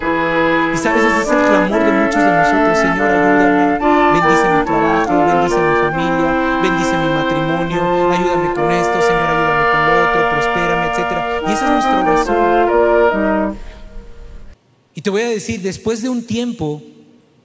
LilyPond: <<
  \new Staff \with { instrumentName = "flute" } { \time 4/4 \tempo 4 = 142 b'2 cis''4 d''4 | e''4 f''4 e''4 f''4~ | f''4 a''4 g''4 a''8 g''8 | f''4 g''2.~ |
g''2~ g''16 a''4.~ a''16~ | a''16 f''2.~ f''8.~ | f''2. g''4~ | g''4 f''4 d''4 dis''4 | }
  \new Staff \with { instrumentName = "oboe" } { \time 4/4 gis'2 a'4 gis'4 | a'1~ | a'4 d''2 cis''4 | a'4 d''4 c''2~ |
c''1~ | c''16 d''2.~ d''8.~ | d''2. dis''4~ | dis''8 d''8 c''4 ais'2 | }
  \new Staff \with { instrumentName = "clarinet" } { \time 4/4 e'2. d'4 | e'4 d'4. cis'8 d'4~ | d'4 f'4 e'8 d'8 e'4 | f'2 e'2~ |
e'2~ e'16 f'4.~ f'16~ | f'4~ f'16 ais'2~ ais'8.~ | ais'1 | dis'4 f'2 dis'4 | }
  \new Staff \with { instrumentName = "bassoon" } { \time 4/4 e2 a4 b4 | cis'4 d'4 a4 d4~ | d4 d'4 ais4 a4 | d'8 c'8 ais4 c'2~ |
c'2~ c'16 f4.~ f16~ | f16 ais2.~ ais8.~ | ais2. dis'8 d'8 | c'8 ais8 a4 ais4 g4 | }
>>